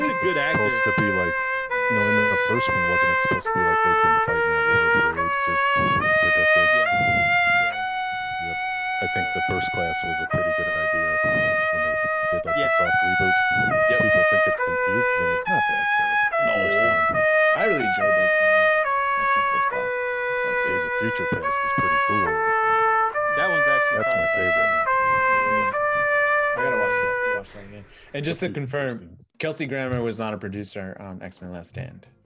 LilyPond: \new Staff \with { instrumentName = "trumpet" } { \time 4/4 \tempo 4 = 70 c''2 b'4 c''4 | a'4 ais'4 cis''4 dis''4 | f''4 fis''2. | dis''2~ dis''8 e''8 fis''4 |
dis''4 b'4 gis''4 e''4 | dis''8 e''16 fis''16 dis''4 cis''4 b'4~ | b'4 cis''4 a'4 d''4 | e''4 c''4 d''4 b'4 | }